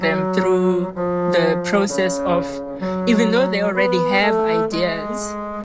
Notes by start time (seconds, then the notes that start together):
0.00 F#3
0.95 F3
1.87 C#3
2.80 F#3
3.74 B3
4.21 A3
4.71 G#3